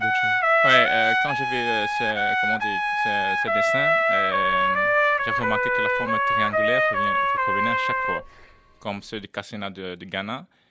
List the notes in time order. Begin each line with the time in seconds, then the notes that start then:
0.00 F#5
0.42 E5
0.85 F#5
1.27 G#5
2.15 F#5
2.60 G#5
3.46 E5
4.31 C#5
4.75 D5
5.18 C#5
5.42 B4
6.06 C#5
6.52 D#5
6.93 C#5
7.37 C5